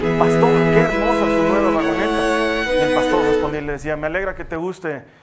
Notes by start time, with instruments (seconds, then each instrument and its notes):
0.00 cello E3, viola B3, violin G#4 E5
0.89 cello G#3, viola E4, violin B4
1.79 cello A3, violin C#5 F#5
2.65 cello B3, viola D#4, violin B4
3.08 violin A4